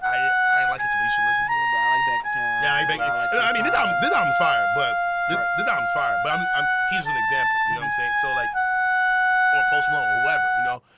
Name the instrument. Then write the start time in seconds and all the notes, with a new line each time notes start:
clarinet
0.00 F#5
0.77 G#5
1.47 A#5
2.23 G#5
2.97 F5
6.28 F#5
7.04 A5
7.80 G#5
8.53 F#5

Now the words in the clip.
I I didn't like it, but you should listen to it." But I like bank account. Yeah, I like, or I, like I mean this album this album's fire, but this, Right. this album's fire. But I'm, I'm he's an example. You know what I'm saying? So like, or Post Malone, or whoever. You know.